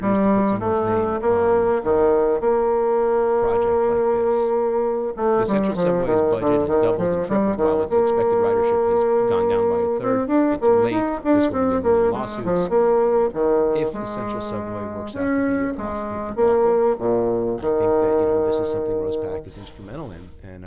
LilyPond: \new Staff \with { instrumentName = "bassoon" } { \time 4/4 \tempo 4 = 99 g4 a4 ais4 dis4 | ais1~ | ais8 a8 g8 f8 dis8 d8 dis8 f8 | g8 dis8 ais2.~ |
ais8 c'8 d'8 ais8 dis'8 d'8 c'8 ais8 | gis8 f8 ais4 dis4 gis4~ | gis4 cis'4 gis4 ais4 | ais,4 dis2. | }